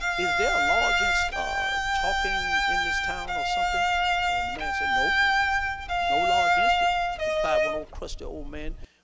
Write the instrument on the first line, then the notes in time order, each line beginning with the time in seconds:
violin
0.00 F5
1.31 G5
3.27 F5
4.59 G5
5.88 F5
7.18 D#5